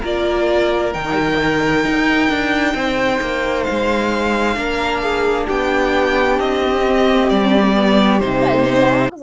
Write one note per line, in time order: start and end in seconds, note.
0.00 0.94 A#3
0.00 0.93 F4
0.00 2.73 A#4
0.00 0.93 D5
0.93 1.85 D#3
0.93 4.54 D#4
0.93 3.63 G5
1.85 2.29 D#4
2.29 2.74 D4
2.74 3.19 C4
2.74 4.56 C5
3.20 3.66 A#3
3.63 5.45 F5
3.69 4.56 G#3
4.54 5.47 A#3
4.54 6.82 D4
4.54 5.02 A#4
5.02 5.46 G#4
5.46 6.39 B3
5.46 9.09 G4
5.46 6.39 G5
6.39 7.30 C4
6.39 7.29 D#5
6.87 7.74 C4
7.29 8.21 G3
7.29 8.19 D5
7.74 8.20 B3
8.19 9.09 C3
8.19 9.09 D#4
8.19 9.09 C5